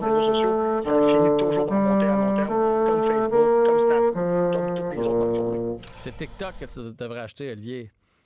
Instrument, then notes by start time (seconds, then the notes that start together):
bassoon
0.00 A3
0.84 D3
1.69 G3
2.47 A3
3.30 A#3
4.14 F3
4.94 A#2